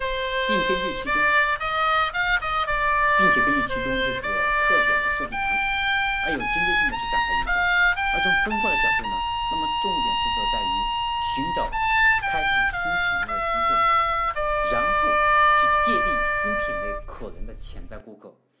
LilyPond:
\new Staff \with { instrumentName = "oboe" } { \time 4/4 \tempo 4 = 113 c''2 d''4 dis''4 | f''8 dis''8 d''2 c''4 | d''2 g''2 | gis''4 ais''4 f''4 g''4 |
a''4 ais''2.~ | ais''2 a''4 g''4 | f''4 e''2 d''4~ | d''1 | }